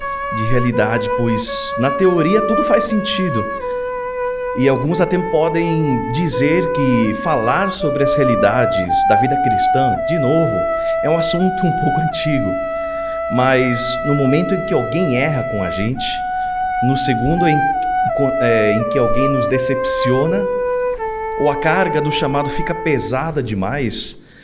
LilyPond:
\new Staff \with { instrumentName = "flute" } { \time 4/4 \tempo 4 = 83 cis''4 b'4 cis''4 d''4 | cis''4 b'4.~ b'16 a'4~ a'16~ | a'8. b'4 cis''4 d''4 e''16~ | e''16 g''8 fis''4 e''2 fis''16~ |
fis''8. e''2.~ e''16~ | e''2 fis''2 | g''8 fis''8 e''4 d''4 c''4 | b'4 a'2. | }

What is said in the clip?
de realidade, pois na teoria tudo faz sentido, e alguns até podem dizer que falar sobre as realidades da vida cristã, de novo, é um assunto um pouco antigo. Mas no momento em que alguém erra com a gente, no segundo em, é, em que alguém nos decepciona, ou a carga do chamado fica pesada demais,